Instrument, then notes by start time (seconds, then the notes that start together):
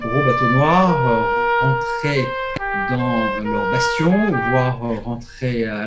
oboe
0.00 D5
0.86 A#4
2.15 C5
2.58 G4
2.97 C5
3.44 A#4
4.09 G#4
4.31 G4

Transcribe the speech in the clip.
gros bateaux noirs euh, rentrer dans leur bastion, voire euh, rentrer à